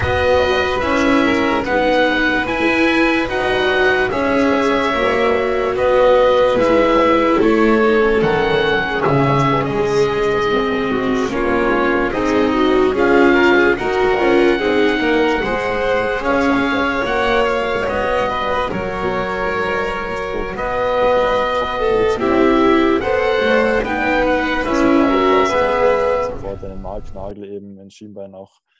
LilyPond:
<<
  \new Staff \with { instrumentName = "oboe" } { \time 4/4 \tempo 4 = 73 dis''4 e''4 fis''4 gis''4 | fis''4 e''2 dis''4 | e''4 cis''4 fis''4 e''8. dis''16~ | dis''4.~ dis''16 cis''4 dis''4 f''16~ |
f''8. fis''2. f''16~ | f''8. fis''8 f''8 dis''4 cis''4~ cis''16~ | cis''4 dis''2 e''4 | fis''4 g''8 fis''8 e''2 | }
  \new Staff \with { instrumentName = "violin" } { \time 4/4 b'4. ais'8 b'2~ | b'4 cis''2 b'4~ | b'4 a'4.~ a'16 gis'4~ gis'16~ | gis'4~ gis'16 fis'8 f'4 dis'4 gis'16~ |
gis'16 ais'16 gis'16 ais'4 gis'8 ais'8 c''4 cis''16~ | cis''2~ cis''16 b'8 ais'4~ ais'16~ | ais'4 b'4. a'8 g'4 | c''4 b'4. ais'8 b'4 | }
  \new Staff \with { instrumentName = "viola" } { \time 4/4 fis'4 e'4 dis'4 e'4 | fis'4 gis'4 fis'2 | e'4. dis'16 cis'2~ cis'16~ | cis'8. c'4 cis'4 gis'8 fis'8 f'16~ |
f'8. fis'8 f'8 dis'4 gis'4~ gis'16~ | gis'8. fis'2.~ fis'16~ | fis'2. e'4 | a'4 dis'4 e'8 fis'8 gis'4 | }
  \new Staff \with { instrumentName = "double bass" } { \time 4/4 b4 cis'4 b4 e'4 | dis'4 cis'4 ais4 b4 | gis4 a4 dis4 cis8. gis16~ | gis4.~ gis16 ais4 c'4 cis'16~ |
cis'8. dis'8 cis'8 c'8 ais8 gis4 cis'16~ | cis'8. ais4 b4 fis4~ fis16~ | fis4 b2 c'4 | b8 a8 b4 cis'4 b4 | }
>>